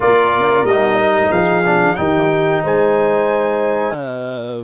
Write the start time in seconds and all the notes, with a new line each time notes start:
0.00 A#3 F4 A#4 D5
0.64 G3 D#4 D#5
1.30 F3 G#4 F5
1.64 D4
1.95 D#3 D#4 G4 G5
2.63 G#3 C5 G#5